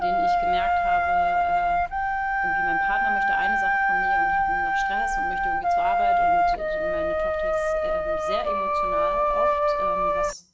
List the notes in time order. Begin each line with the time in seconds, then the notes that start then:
0.00 F5
1.89 G5
5.62 F5
6.57 D#5
8.44 D5